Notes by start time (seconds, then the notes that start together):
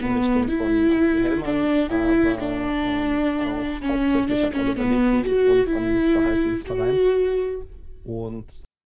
0.00 B3
0.47 E4
1.45 D4
1.89 E4
2.39 D4
3.81 C#4
4.28 D4
4.52 C#4
4.76 B3
5.24 F#4
5.66 E4
6.66 F#4